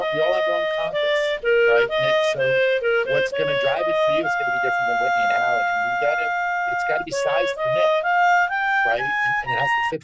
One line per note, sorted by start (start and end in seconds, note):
0.00 0.92 D#5
0.92 1.39 D5
1.43 1.88 A#4
1.88 2.36 D#5
2.37 2.81 C5
2.81 3.05 A#4
3.05 3.29 C5
3.31 3.77 C#5
3.77 4.22 D#5
4.22 7.06 F5
7.11 7.56 C#5
7.56 8.03 D#5
8.03 8.48 F5
8.48 8.95 G5
8.97 9.44 G#5
9.45 9.92 A#5